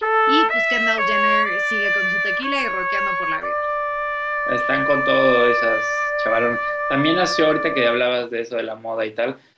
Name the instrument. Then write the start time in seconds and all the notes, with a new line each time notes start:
trumpet
0.01 A4
0.49 E5
0.98 C#5
1.44 D5
2.42 C#5
3.41 D5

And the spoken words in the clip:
Y pues Kendall Jenner sigue con su tequila y rockeando por la vida. Están con todo esas chavalones. También nació ahorita que hablabas de eso de la moda y tal